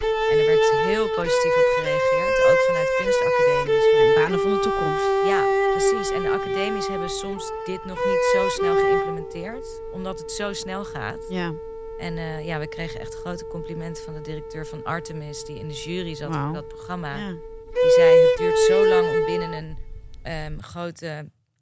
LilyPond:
\new Staff \with { instrumentName = "violin" } { \time 4/4 \tempo 4 = 98 a'2 b'4 c''4~ | c''4 b'4 a'4 g'4~ | g'1 | a'4 b'4 g'4 a'4~ |
a'1~ | a'1~ | a'1~ | a'4 b'4 a'2 | }